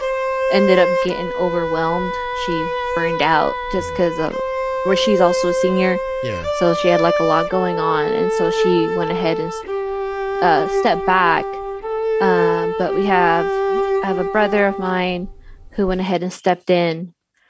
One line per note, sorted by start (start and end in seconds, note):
0.00 1.07 C5
1.08 4.30 B4
4.31 6.43 C5
6.43 7.50 D5
7.50 9.64 A4
9.67 11.81 G4
11.81 12.86 A4
12.86 15.00 G4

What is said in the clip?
ended up getting overwhelmed. She burned out just because of where she's also a senior. Yeah. So she had like a lot going on. And so she went ahead and uh, stepped back. Um, but we have, I have a brother of mine who went ahead and stepped in